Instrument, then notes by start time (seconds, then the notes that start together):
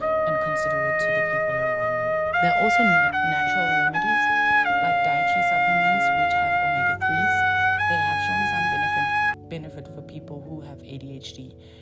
trumpet
0.00 D#5
2.32 F5
3.12 F#5
3.92 G#5
4.64 F5
7.00 F#5
7.78 G#5